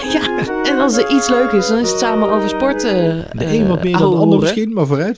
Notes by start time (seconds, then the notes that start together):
0.00 C4 D#4 G#4 G#5
0.24 F4
0.44 D#4 F#4 A#4 F#5
0.67 C5
0.89 C#4 G#4 C#5 F5
1.57 B4
1.79 F#3 F#4 A#4 D#5
2.21 G3 D#4
2.68 G#3 G#4 B4